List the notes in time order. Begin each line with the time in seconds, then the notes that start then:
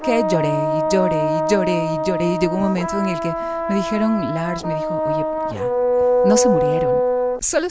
0.00 D#4
2.79 E4
4.62 D#4
5.55 B3